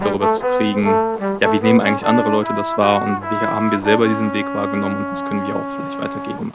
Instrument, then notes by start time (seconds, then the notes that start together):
trombone
0.00 G3
0.20 A3
0.41 B3
0.84 A3
1.19 G3
1.42 A3
1.61 B3
1.82 C#4
2.02 D4
2.41 E4
2.81 F#4
3.21 E4
3.84 D4
4.01 C#4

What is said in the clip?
darüber zu kriegen, ja, wie nehmen eigentlich andere Leute das wahr und wie haben wir selber diesen Weg wahrgenommen und was können wir auch vielleicht weitergeben.